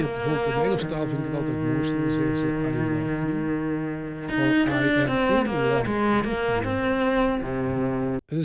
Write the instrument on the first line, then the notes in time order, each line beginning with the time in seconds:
cello
0.00 A#3
0.81 D#3
4.29 D#4
4.69 D4
5.07 C4
5.45 A#3
5.86 G#3
6.24 A#3
6.63 C4
7.42 C3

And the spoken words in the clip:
hebt bijvoorbeeld in de Engelse taal vind ik het altijd het mooiste. Dan zeggen ze I love you. Or I am in love with you. er